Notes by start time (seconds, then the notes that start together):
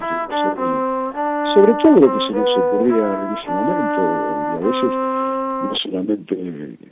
0.00 E4
0.30 D4
0.56 C4
1.14 D4
2.04 C4
2.32 B3
2.88 E4
3.45 D4
4.62 C4